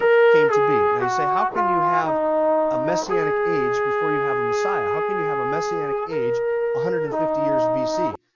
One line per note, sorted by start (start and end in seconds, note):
0.00 0.50 A#4
0.50 1.00 G#4
1.00 1.51 F#4
1.55 2.04 F4
2.04 3.06 D#4
3.09 6.10 G#4
6.10 7.11 A#4
7.11 8.13 D#4